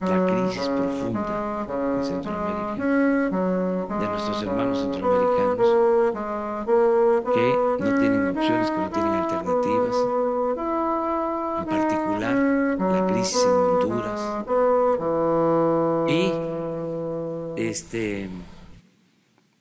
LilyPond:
\new Staff \with { instrumentName = "bassoon" } { \time 4/4 \tempo 4 = 108 fis4 cis4 gis4 cis4 | gis4 cis'4 fis4 gis4 | cis4 b4 ais4 gis4 | ais4 b4 cis'4 dis'4 |
e'4 b2 e'4~ | e'4 dis'4 cis'4 fis4 | b4 gis4 b4 e4~ | e1 | }